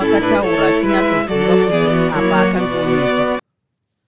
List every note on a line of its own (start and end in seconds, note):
0.00 0.41 A2
0.00 0.19 C#4
0.00 0.40 E4
0.00 0.21 A4
0.19 0.41 D4
0.19 0.41 B4
0.41 0.84 A3
0.41 1.27 E4
0.41 0.81 A4
0.41 0.84 C#5
0.81 1.27 G#3
0.81 1.24 B4
0.88 1.27 E5
1.27 1.70 F#3
1.27 1.70 F#4
1.27 1.70 A4
1.27 2.12 D5
1.70 2.13 E3
1.70 2.13 B3
1.70 1.91 G#4
1.91 2.12 F#4
2.12 2.57 F#3
2.12 2.54 A#3
2.12 2.34 E4
2.12 2.55 C#5
2.39 3.40 F#4
2.54 2.98 B2
2.54 3.39 B3
2.54 3.40 D5
2.98 3.40 B3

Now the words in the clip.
akataura achinyatsoziva kuti apa akanga onyepa